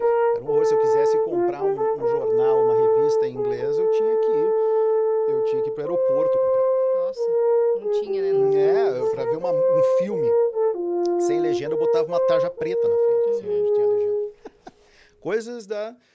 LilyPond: \new Staff \with { instrumentName = "horn" } { \time 4/4 \tempo 4 = 134 ais'4 a'2 f'8 g'8 | a'8 ais'8 a'2~ a'8 gis'8 | a'1~ | a'4 c''2. |
ais'4. gis'8 g'2 | a'8 ais'8 c''4. ais'4 a'8 | f'2 ais'4 c''4 | ais'2 gis'2 | }